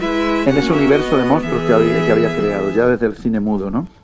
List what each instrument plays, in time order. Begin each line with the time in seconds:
0.00 cello G#3, viola E4, violin B4 E5
0.47 cello A#3, viola C#4, violin F#4 F#5
0.72 violin E5
0.91 viola B3, cello B3, violin D#5
1.42 cello E3, violin G#4 E5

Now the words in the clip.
en ese universo de monstruos que había, que había creado ya desde el cine mudo, ¿no?